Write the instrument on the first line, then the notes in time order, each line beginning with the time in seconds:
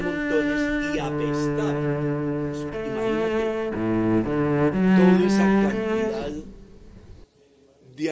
cello
0.00 D4
0.98 D3
2.72 A3
3.74 A2
4.24 D3
4.72 F#3
5.20 G3
5.70 A3